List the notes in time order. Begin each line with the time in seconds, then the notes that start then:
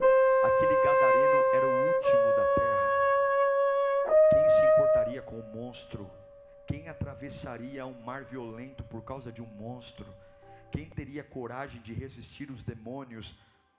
0.00 C5
2.03 C#5
4.08 D#5
5.09 C#5